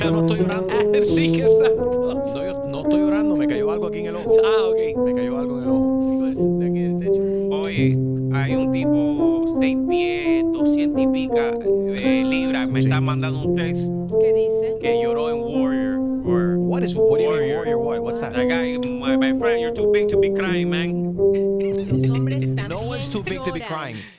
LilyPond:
\new Staff \with { instrumentName = "tuba" } { \time 4/4 \tempo 4 = 85 e8 fis8 gis8 e8 a8 b8 cis'4 | d'4 gis4 a4 b4 | c'4 f4 g4 c4 | c'8 d'8 e'8 c'8 f'8 e'8 d'8 c'8 |
ais8 g8 c'4 c4 f4 | a4 ais4 c'4 f4 | a4 ais4 b4 c'8 ais8 | gis8 g8 f4 g4 c4 | }